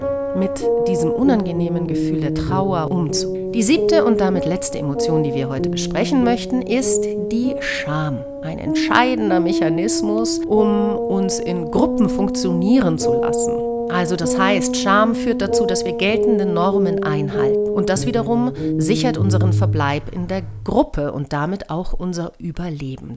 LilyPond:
\new Staff \with { instrumentName = "tuba" } { \time 4/4 \tempo 4 = 97 cis'4 ais4 fis8 f8 dis4 | cis4 fis4 gis4 cis'4 | ais4 f4 fis4 gis4 | cis'2 dis'4 e'4~ |
e'4 ais2 b4~ | b4 ais2 b4~ | b4 ais4 gis4 g4 | gis4 cis4 dis4 gis,4 | }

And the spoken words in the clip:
mit diesem unangenehmen Gefühl der Trauer umzugehen. Die siebte und damit letzte Emotion, die wir heute besprechen möchten, ist die Scham. Ein entscheidender Mechanismus, um uns in Gruppen funktionieren zu lassen. Also das heißt, Scham führt dazu, dass wir geltende Normen einhalten. Und das wiederum sichert unseren Verbleib in der Gruppe und damit auch unser Überleben.